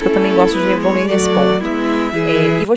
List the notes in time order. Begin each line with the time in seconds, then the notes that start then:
0.00 A3 C#4 E4 A4
0.50 B3 B4
0.57 G#3
0.81 C#5
1.07 F#3 A3 F#4 D5
1.60 G#3 B3 E4 E5
2.12 E3 E4 G#4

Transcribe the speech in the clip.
que eu também gosto de evoluir nesse ponto. É, e vou